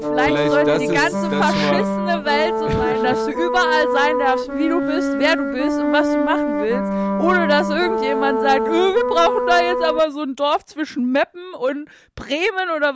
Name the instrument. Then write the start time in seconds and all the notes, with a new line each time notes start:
bassoon
0.00 D3
1.11 G3
2.23 A3
3.33 B3
4.46 C#4
5.57 D4
6.68 G3
7.79 A3
8.93 B3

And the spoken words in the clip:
Vielleicht, Vielleicht sollte die ist- ganze mal- verschissene Welt so sein, dass du überall sein darfst, wie du bist, wer du bist und was du machen willst, ohne dass irgendjemand sagt, oh, wir brauchen da jetzt aber so ein Dorf zwischen Meppen und Bremen oder